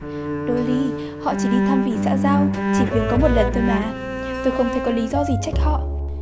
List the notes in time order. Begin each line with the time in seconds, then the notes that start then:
0.00 D3
1.28 G3
1.94 G2
2.54 G3
2.90 A3
3.20 B3
3.52 G3
3.82 C4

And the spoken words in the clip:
Dolly, họ chỉ đi thăm vì xã giao, chỉ viếng có một lần thôi mà. Tôi không thấy có lý do gì trách họ.